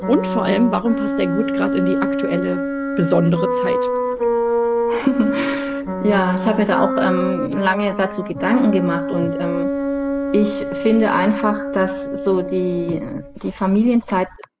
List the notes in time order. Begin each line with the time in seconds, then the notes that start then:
0.00 F#3
0.82 C#4
3.33 B3
4.17 A#3
5.01 C#4
5.85 F#3
6.67 C4
7.50 G#3
8.33 C#4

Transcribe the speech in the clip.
Und vor allem, warum passt der gut gerade in die aktuelle besondere Zeit? Ja, ich habe mir da auch ähm, lange dazu Gedanken gemacht und ähm, ich finde einfach, dass so die, die Familienzeit